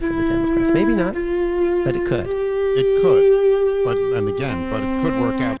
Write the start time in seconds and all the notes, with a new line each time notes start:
0.00 E4
1.13 F4
2.25 G4
4.46 C4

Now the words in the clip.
for the Democrats. Maybe not, but it could. It could. But, and again, but it could work out